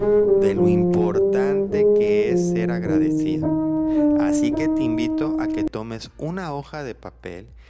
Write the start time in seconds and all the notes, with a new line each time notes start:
0.00 G#3
0.26 G3
0.56 F3
1.12 G3
1.71 G#3
2.28 F3
2.85 D#3
3.42 D#4
3.95 D4
4.52 D#4